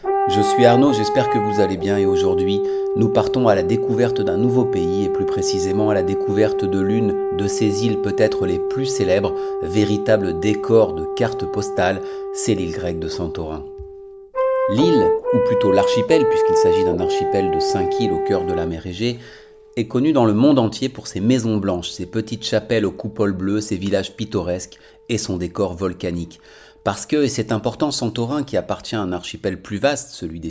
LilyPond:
\new Staff \with { instrumentName = "horn" } { \time 4/4 \tempo 4 = 68 g'4 gis'4 g'2~ | g'1~ | g'1~ | g'1~ |
g'16 c''8 a'8 b'4 a'4 g'8.~ | g'4~ g'16 a'2~ a'8.~ | a'1~ | a'1 | }